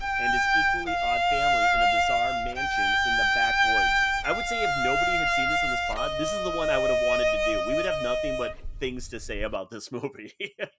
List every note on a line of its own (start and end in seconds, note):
0.00 0.86 G5
0.86 2.55 F5
2.55 4.24 G5
4.24 5.95 F5
5.96 8.53 D#5